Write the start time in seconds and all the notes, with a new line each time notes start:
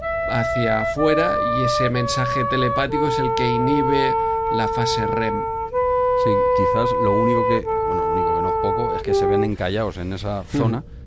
0.00 E5
0.95 D5
1.91 C#5
2.87 A4
5.71 B4
7.61 A4
9.03 G4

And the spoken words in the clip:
hacia afuera y ese mensaje telepático es el que inhibe la fase REM. Sí, quizás lo único que, bueno, lo único que no es poco es que se ven encallados en esa zona